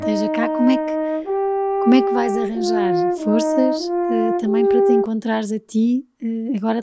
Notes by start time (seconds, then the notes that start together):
0.00 D#4
1.25 G4
2.55 F4
3.17 D#4
3.79 F4
4.43 G4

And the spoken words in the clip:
esteja cá, como é que como é que vais arranjar forças uh, também para te encontrares a ti uh, agora